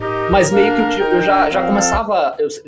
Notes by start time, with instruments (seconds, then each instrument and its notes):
0.00 bassoon D#4, clarinet G4, oboe A#4, flute D#5
0.50 bassoon A#3, clarinet D4, flute F5
0.97 bassoon D#3, clarinet D#4, flute G5
1.24 clarinet D4
1.50 bassoon F3, clarinet C4, flute F5
1.73 oboe A4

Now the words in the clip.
mas meio que eu, já, já começava, eu,